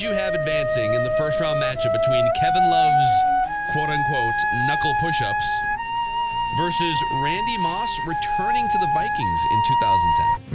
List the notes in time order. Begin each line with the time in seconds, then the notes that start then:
0.00 D#5
1.74 E5
2.31 F#5
3.45 G#5
5.76 A#5
8.07 G#5
9.20 A#5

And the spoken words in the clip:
you have advancing in the first round matchup between Kevin Love's quote unquote knuckle push ups versus Randy Moss returning to the Vikings in 2010?